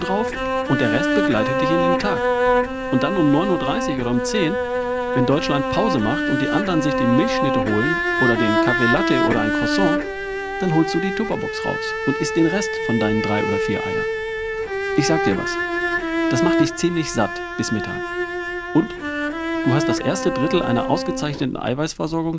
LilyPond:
\new Staff \with { instrumentName = "cello" } { \time 4/4 \tempo 4 = 90 b8 c'8 d'4 c'4 b4 | c'2 b2 | c'4 d'4 c'4. f'8~ | f'8 e'8 f'8 e'8 d'4 g'4~ |
g'4 a'2.~ | a'2 g'4 f'4 | e'4 f'2.~ | f'8 d'8 e'4 c'2 | }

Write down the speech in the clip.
drauf und der Rest begleitet dich in den Tag. Und dann um 9.30 Uhr oder um 10 Uhr wenn Deutschland Pause macht und die anderen sich die Milchschnitte holen oder den Kaffee Latte oder ein Croissant, dann holst du die Tupperbox raus und isst den Rest von deinen drei oder vier Eiern. Ich sag dir was. Das macht dich ziemlich satt bis Mittag. Und du hast das erste Drittel einer ausgezeichneten Eiweißversorgung